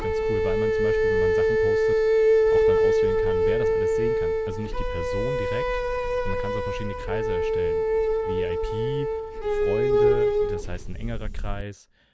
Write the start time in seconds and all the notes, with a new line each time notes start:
0.00 A4
4.72 B4
7.06 A4
9.41 G#4